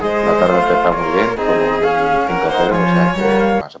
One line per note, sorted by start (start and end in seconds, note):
0.00 0.46 G#3
0.00 0.45 G#4
0.00 0.93 C5
0.00 0.47 D#5
0.46 0.92 A3
0.46 1.36 F4
0.46 0.91 F5
0.91 1.37 A#3
0.91 1.36 C#5
0.97 1.36 A#4
1.36 1.82 C4
1.36 1.81 D#4
1.36 2.27 G#4
1.36 1.83 D#5
1.82 2.50 C#4
1.82 2.27 C#4
1.82 2.28 F5
2.27 2.71 A#3
2.27 2.49 A#4
2.27 2.72 F#5
2.49 2.70 D#4
2.49 2.71 C5
2.70 3.13 F3
2.70 3.15 F4
2.70 3.61 C#5
2.70 3.17 G#5
3.13 3.59 G3
3.13 3.39 F#5
3.20 3.61 A#3
3.39 3.61 F5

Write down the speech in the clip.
la tarde ha empezado muy bien con un 5-0, o sea que, que más se